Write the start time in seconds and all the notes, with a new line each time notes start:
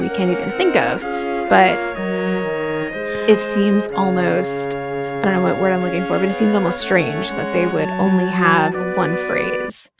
0.00 A#3 C#4 F#5
0.06 A#4
0.51 C4 D#4
1.00 C#4 F4 G#4 F5
1.47 A#3 C#5
1.95 F#3 A#4 D#5
2.44 D#3
2.91 G#3 G#4 C5
3.89 C#3 C#5 F5
5.81 C#4
6.30 B3
6.80 A3 C#4 F#5
7.29 G#3
7.74 F#3 F#4 A5
8.72 B3 B4 D5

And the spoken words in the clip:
we can't even think of, but it seems almost I don't know what word I'm looking for, but it seems almost strange that they would only have one phrase.